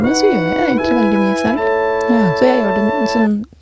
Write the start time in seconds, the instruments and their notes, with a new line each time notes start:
0.00 tuba D#4, trombone F#4, horn B4, trumpet F#5
0.76 trombone E4, tuba E4, trumpet G#5
1.55 tuba A3, horn C#5, trumpet A5